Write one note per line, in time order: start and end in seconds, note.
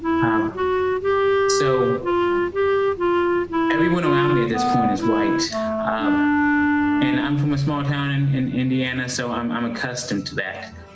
0.00 0.50 E4
0.54 1.01 F#4
1.01 2.00 G4
2.02 2.51 F4
2.52 2.96 G4
2.96 3.46 F4
3.49 3.98 E4
4.01 4.49 F4
4.49 4.97 B3
4.97 5.47 E4
5.49 5.99 A3
5.99 7.48 D4